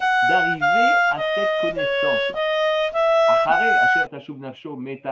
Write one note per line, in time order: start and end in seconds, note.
0.00 0.57 F#5
0.60 1.15 F5
1.15 1.74 D#5
1.76 2.34 C#5
2.34 2.92 D#5
2.93 3.48 E5
3.48 4.06 F#5